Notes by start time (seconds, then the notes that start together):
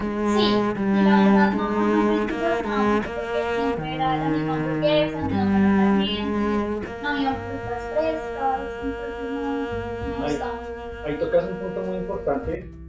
0.00 G#3
0.76 G3
1.53 G#3
2.30 A#3
2.64 G#3
3.06 A#3
3.77 D#3
5.31 G3
6.06 G#3
6.86 A#3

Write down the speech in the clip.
Sí, y la verdad no, no me entusiasmaba mucho porque siempre era la misma hamburguesa, el mismo perro caliente, no había frutas frescas, entonces no me Ay. gustaba. Ahí tocas un punto muy importante